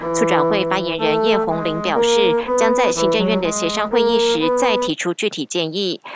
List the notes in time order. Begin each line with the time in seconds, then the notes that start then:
0.00 E3
0.98 A3
1.49 G#3
1.93 A#3
2.45 B3
2.94 E3
3.18 F#3
3.42 G#3
3.90 A#3
4.39 B3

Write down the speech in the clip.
促转会发言人叶红玲表示，将在行政院的协商会议时再提出具体建议。